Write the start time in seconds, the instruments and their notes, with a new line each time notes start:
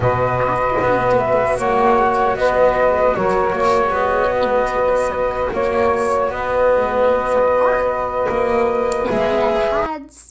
0.00 double bass B2, cello F#4, saxophone B4, flute D#5
0.81 double bass B3
1.18 flute E5
1.57 double bass A#3, saxophone C#5, flute F#5
2.35 double bass B3, saxophone B4, flute D#5
3.15 double bass F#3, saxophone A#4, flute C#5
3.52 double bass A#3, saxophone C#5
3.90 double bass B3, flute D#5
4.38 saxophone B4
5.52 double bass A#3, saxophone C#5, flute C#5
6.29 double bass B3, saxophone B4, flute D#5
8.28 double bass A#3
9.07 double bass G#3, cello G#4, flute E5